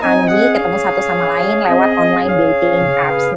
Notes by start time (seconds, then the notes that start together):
0.00 C4 D#4 D#5 G#5
0.27 G#4 F#5
0.54 C#4 C#5 F5
1.68 C4 D#5
2.24 C#4 C#5 F5
2.80 C#3
3.07 B4